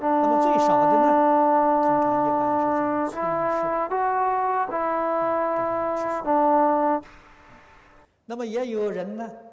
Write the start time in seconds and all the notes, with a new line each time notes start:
0.00 D4
3.12 E4
3.90 F#4
4.70 E4
6.24 D4